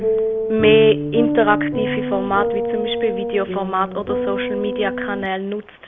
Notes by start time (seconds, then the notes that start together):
0.00 A3
0.59 D3
1.14 D4
1.72 B3
2.34 A#3
3.47 F#3
4.07 B3